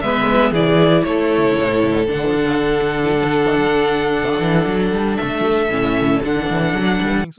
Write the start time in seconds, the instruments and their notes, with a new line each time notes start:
0.00 cello G#3, viola B3, violin B4 E5
0.50 cello E3, viola E4, violin G#4 D5
1.03 cello A3, violin A4 C#5
1.57 cello A2
2.06 cello D3, viola D4, violin F#5
4.40 cello E3
4.66 cello F#3
4.91 cello G3
5.16 cello A3, violin E5
5.69 cello A2, viola C#4
6.23 cello D3, viola D4, violin F#5
6.50 cello E3
6.73 cello F#3
7.00 cello G3